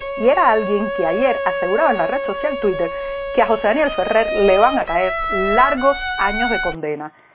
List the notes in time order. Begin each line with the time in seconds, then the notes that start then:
0.00 C#5
3.84 D#5
4.87 E5
5.77 F#5